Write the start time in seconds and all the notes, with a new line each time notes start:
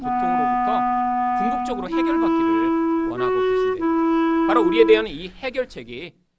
0.00 B3
1.88 E4
3.13 F#4
3.77 E4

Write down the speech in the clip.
고통으로부터 궁극적으로 해결받기를 원하고 계신데 바로 우리에 대한 이 해결책이